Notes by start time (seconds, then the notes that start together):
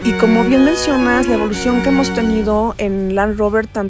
0.00 F#3 F#4 A#4 F#5
0.50 B3 D#5 G#5
0.98 C#4 F4 C#5
1.26 B4
1.50 F#3 C#4 A#4 F#5